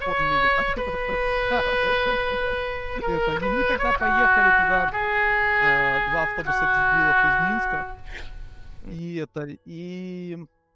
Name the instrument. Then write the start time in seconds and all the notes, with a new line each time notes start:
oboe
0.00 C#5
0.77 B4
3.01 A#4
3.41 B4
3.78 C#5
3.99 F#4
4.92 G#4
6.45 F#4